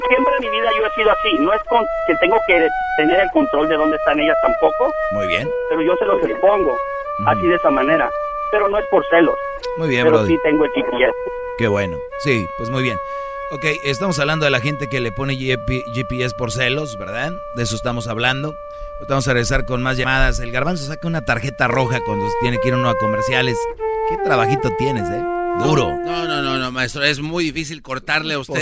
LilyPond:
\new Staff \with { instrumentName = "flute" } { \time 4/4 \tempo 4 = 72 b'8 cis''8 dis''4 e''4 fis''4 | dis''4 e''8 dis''4 b'4 cis''8~ | cis''8 d''2 cis''4 b'8~ | b'2~ b'8 cis''4.~ |
cis''2~ cis''8 d''4.~ | d''1~ | d''2 ais'4 c''4 | ais'8 a'8 g'8 a'8 f'2 | }